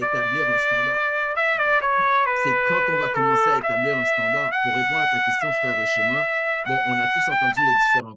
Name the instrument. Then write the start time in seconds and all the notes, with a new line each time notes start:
trumpet
0.01 D5
1.35 E5
1.58 D5
1.81 C#5
2.26 B4
3.14 A4
3.62 E5
4.51 F#5
5.40 E5
6.65 F#5
7.31 G5
7.56 A5